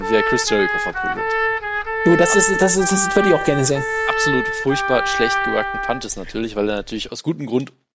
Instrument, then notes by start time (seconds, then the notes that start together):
oboe
0.00 A4
0.46 G#4
0.93 F#4
1.15 A4
1.61 G#4
1.85 A4
2.78 G4
3.73 A4
4.68 G4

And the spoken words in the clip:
Und wie er Chris Jericho verprügelt. Du, das ist, das ist, das würde ich auch gerne sehen. Absolut furchtbar schlecht geworkten Punches natürlich, weil er natürlich aus gutem Grund